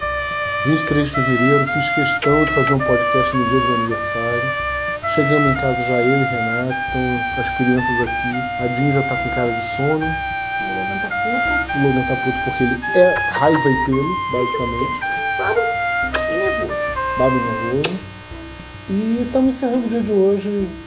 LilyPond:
\new Staff \with { instrumentName = "trumpet" } { \time 4/4 \tempo 4 = 108 d''2 e''4 f''4 | e''4 d''4 cis''4 d''4~ | d''4 e''4 f''2 | g''2 a''8 g''8 f''4~ |
f''2 g''2 | f''4 g''2 gis''4 | ais''4 c'''2 g''4 | f''4 dis''4 d''8 c''4. | }